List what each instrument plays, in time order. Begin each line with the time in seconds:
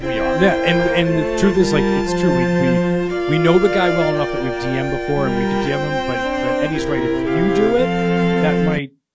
0.00 cello C4, viola E4, violin C5 G5
0.52 cello A#3
1.04 cello A3, viola F4, violin A5
1.55 cello G3, violin A#4
2.04 cello F3, violin C5
3.09 cello A#3, violin D5 F5
4.14 violin G5
5.15 cello G3
5.22 violin A#4
5.69 cello C4, violin C5
6.23 viola D4
6.72 cello C3, viola E4, violin A#4
7.24 violin G4 F5
7.75 cello F3, viola C4, violin A4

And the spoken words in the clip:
we are. Yeah, and and the truth is, like, it's true. We we we know the guy well enough that we've DM'd before, and we can DM him. But but Eddie's right. If you do it, that might